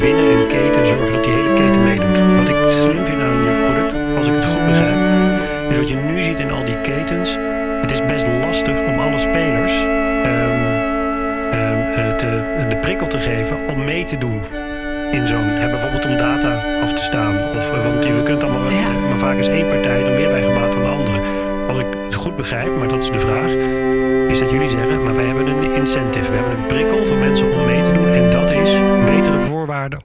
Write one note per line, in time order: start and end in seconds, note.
0.00 1.46 A3
0.00 0.47 C#4
0.00 0.98 E4
0.00 0.47 A4
0.48 0.97 D4
0.48 0.98 B4
0.98 1.95 E4
0.98 18.44 A4
0.98 1.96 C#5
1.48 1.97 G3
1.95 2.46 F#3
1.95 2.94 D4
1.95 2.94 D5
2.46 2.94 D3
2.94 3.92 A3
2.94 3.92 C#4
2.94 3.93 E5
3.92 4.43 D3
3.92 5.89 D4
3.92 5.89 F#5
4.44 4.88 E3
4.88 5.37 F#3
5.44 5.93 D3
5.90 14.50 A3
5.90 14.50 C#4
5.90 14.51 E5
14.50 17.44 D4
14.50 22.61 D4
14.50 18.45 F#5
17.44 18.42 D3
18.45 22.63 G3
18.45 22.60 B4
18.45 22.13 D5
22.13 27.54 E5
22.60 25.57 C3
22.60 28.51 C4
22.60 26.53 G4
25.57 26.07 C4
26.07 26.56 B3
26.56 27.02 A3
26.56 28.53 A4
27.02 27.51 G3
27.53 28.52 F3
27.53 29.48 D5
28.52 29.48 G3
28.52 29.48 B3
28.52 28.99 G4
28.99 29.48 F4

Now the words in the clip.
binnen een keten zorgen dat die hele keten meedoet. Wat ik slim vind aan je product, als ik het goed begrijp... is wat je nu ziet in al die ketens... het is best lastig om alle spelers... Um, Um, te, de prikkel te geven om mee te doen in zo'n. Bijvoorbeeld om data af te staan. Of, want we kunt allemaal wel ja. willen, maar vaak is één partij er meer bij gebaat dan de andere. Als ik het goed begrijp, maar dat is de vraag. Is dat jullie zeggen, maar wij hebben een incentive. We hebben een prikkel voor mensen om mee te doen. En dat is betere voorwaarden